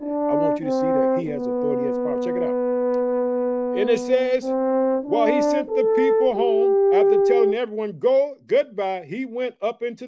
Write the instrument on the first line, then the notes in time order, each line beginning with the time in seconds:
horn
0.00 D4
0.60 C4
1.25 B3
4.40 C4
5.03 D4
5.68 A4
6.34 G4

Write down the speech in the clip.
I want you to see that he has authority, he has power. Check it out. And it says, while he sent the people home after telling everyone, go goodbye, he went up into